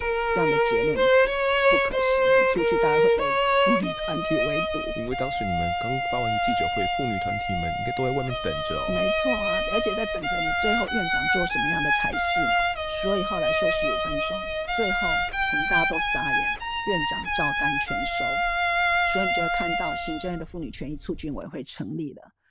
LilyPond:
\new Staff \with { instrumentName = "violin" } { \time 4/4 \tempo 4 = 94 ais'4. c''8 cis''4 c''4 | ais'4 cis''4 dis''2 | f''1~ | f''4 dis''2. |
f''4 fis''4 gis''4 f''4 | dis''2. f''4 | g''4 gis''4 ais''4 gis''4 | f''1 | }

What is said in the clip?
这样的结论不可行，你出去大概会被妇女团体围堵。因为当时你们刚发完一个记者会，妇女团体们应该都在外面等着哦。没错啊，而且在等着你最后院长做什么样的裁示嘛。所以后来休息五分钟，最后我们大家都傻眼了，院长照单全收。所以你就会看到行政院的妇女权益促进委员会成立了。